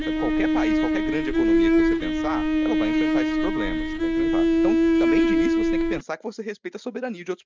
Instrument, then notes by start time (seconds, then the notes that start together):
viola
0.00 D#4
1.33 E4
1.99 D#4
3.99 E4